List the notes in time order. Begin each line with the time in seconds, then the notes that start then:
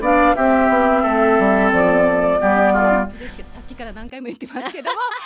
0.00 B3 D4 D5 F5
0.35 C4 G4 E5
0.69 B3
1.02 A3 A4
1.38 G3
1.72 F3 D5
2.38 G3 B3 G4
2.73 F4